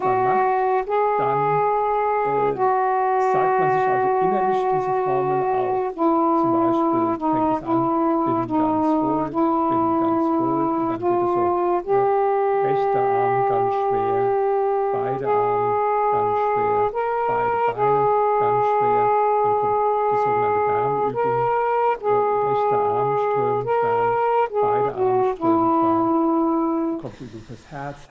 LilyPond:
\new Staff \with { instrumentName = "saxophone" } { \time 4/4 \tempo 4 = 71 fis'4 gis'2 fis'4~ | fis'2. e'4~ | e'8 dis'8 e'4 dis'4 e'4~ | e'4 f'4 g'2~ |
g'2 gis'2 | ais'4 gis'2.~ | gis'4 ais'4 gis'2 | ais'4 gis'8 fis'8 e'2 | }